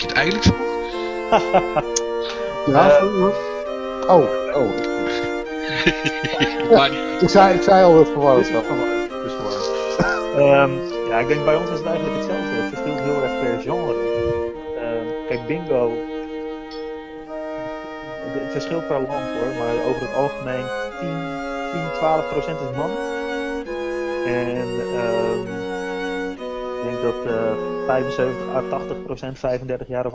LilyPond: <<
  \new Staff \with { instrumentName = "violin" } { \time 4/4 \tempo 4 = 66 ais'4 c''4 d''2 | dis''4 f''4 g''4 f''4~ | f''4 g''8 f''8 dis''2 | d''4 dis''8 g''8 f''4 d''4 |
g''1~ | g''4 gis''4. fis''8 f''4~ | f''4 fis''4 gis''4 ais''4 | fis''4 dis''4 cis''2 | }
  \new Staff \with { instrumentName = "horn" } { \time 4/4 f'2 ais'4 d''4~ | d''16 c''8. ais'2.~ | ais'2 c''2 | ais'2 c''4 ais'4~ |
ais'2. dis''4~ | dis''2 cis''8 c''8 cis''4~ | cis''2 b'4 ais'8 gis'8 | ais'4 fis'4 gis'4 fis'4 | }
  \new Staff \with { instrumentName = "viola" } { \time 4/4 d'4 f'4. g'4 gis'8 | g'4 f'4 dis'4 d'8 dis'8 | f'8 d'8 dis'8 f'8 g'4 f'4~ | f'4 dis'8 d'8 c'4 f'4 |
dis'2. ais'4~ | ais'4 dis'4 gis'2~ | gis'4 cis'4 f'4 fis'4 | cis'4 b2 ais4 | }
  \new Staff \with { instrumentName = "bassoon" } { \time 4/4 ais4 a4 ais4 b4 | c'4 d'4 dis'4 ais8 c'8 | d'8 ais8 dis'8 d'8 c'8 ais8 a8 f8 | ais8 a8 g4 a4 ais4 |
dis2. dis'4 | cis'4 c'8 ais8 gis4 cis'4 | b4 ais4 gis4 fis4~ | fis4 b4 f4 fis4 | }
>>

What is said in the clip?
het eigenlijk vroeg. ja, uh, oh, oh. ja, ik, zei, ik zei al dat verwarrend. Het is verwarrend. Het is verwarrend. um, ja, ik denk bij ons is het eigenlijk hetzelfde. Het verschilt heel erg per genre. Uh, kijk, bingo. Het verschilt per land hoor, maar over het algemeen 10, 10 12 procent is man. En um, ik denk dat uh, 75 à 80 procent 35 jaar of